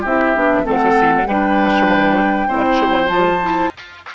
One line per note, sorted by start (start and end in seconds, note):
0.00 0.35 C4
0.00 0.35 E4
0.00 0.61 G4
0.00 0.66 E5
0.35 0.63 B3
0.35 0.63 D4
0.63 1.25 A3
0.63 1.25 C4
0.63 1.27 A4
0.63 1.26 F#5
1.26 2.48 G3
1.26 2.49 D4
1.26 2.47 B4
1.26 3.09 G5
2.47 3.08 C4
2.47 3.07 E4
2.47 3.70 C5
3.07 3.70 F3
3.07 3.37 F4
3.07 3.70 A5
3.42 3.70 E4